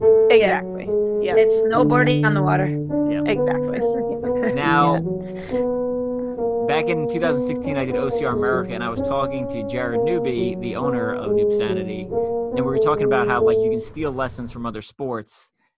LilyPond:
\new Staff \with { instrumentName = "tuba" } { \time 4/4 \tempo 4 = 139 a4 fis4 gis4 a4 | d2~ d8. d'4 b16~ | b8. ais4 b4 e4 fis16~ | fis8. b2 ais4~ ais16~ |
ais8. b4 cis'8 b8 ais8 gis8 fis16~ | fis8. cis'2~ cis'16 ais4 | fis4 b4 gis4 fis4 | ais4 b8 a8 gis4 a4 | }